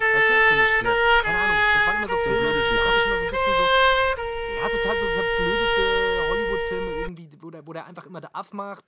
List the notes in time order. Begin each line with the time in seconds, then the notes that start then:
0.00 A4
0.83 A#4
1.23 G#4
2.08 A#4
3.32 C5
4.17 A#4